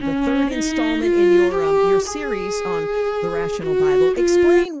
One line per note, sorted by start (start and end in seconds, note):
0.00 0.51 C#4
0.51 1.02 D#4
1.02 1.51 F4
1.51 2.03 G4
2.06 3.61 G#4
3.62 4.14 F#4
4.16 4.66 F4